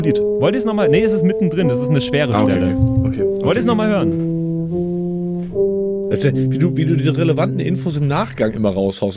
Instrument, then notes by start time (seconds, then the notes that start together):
tuba
0.00 G#3
0.78 A3
1.60 B3
2.36 C4
3.17 G3
3.56 F3
3.97 E3
4.70 F3
5.53 G3
6.31 C3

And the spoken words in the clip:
Lied? Wollt ihr es nochmal? Nee, es ist mittendrin. Das ist eine schwere Ah, okay, Stelle. okay. okay. Wollt ihr es okay. nochmal hören? Ist Wie du, wie du diese relevanten Infos im Nachgang immer raushaust,